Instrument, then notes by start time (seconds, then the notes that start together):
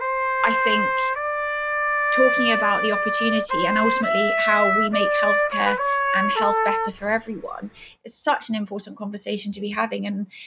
trumpet
0.00 C5
1.15 D5
3.49 C5
4.03 E5
4.92 D5
5.50 C#5
5.64 B4
5.78 C#5
6.35 A4